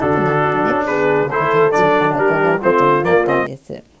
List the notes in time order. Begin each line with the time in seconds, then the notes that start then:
0.00 D3 D4 F#4 A4
0.43 D4
0.67 C#4
0.86 B3 G#4 B4
1.29 A3 E4 A4 C5
1.71 F#3 D4 D5
2.17 G3 G4 A#4
2.60 A3 C4 F4 C5
3.03 A#3 D5
3.26 C4 D#5